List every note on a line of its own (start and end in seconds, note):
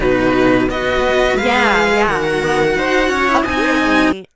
0.00 0.68 B2
0.00 0.68 D#4
0.00 0.69 F#4
0.00 0.69 B4
0.69 1.37 B3
0.69 1.39 F#4
0.69 2.08 B4
0.69 1.36 D#5
1.36 2.07 G#3
1.36 2.08 G#4
1.36 2.05 F5
2.06 2.76 D#3
2.06 3.28 F#4
2.06 2.77 A#4
2.06 3.44 F#5
2.76 3.08 D#4
2.76 3.08 C5
3.08 3.43 C#4
3.08 3.42 C#5
3.28 3.45 E4
3.42 4.13 C4
3.42 4.13 D#4
3.42 4.11 D#5
3.42 4.13 G#5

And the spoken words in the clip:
it from like the '90s. yeah, yeah. Well, apparently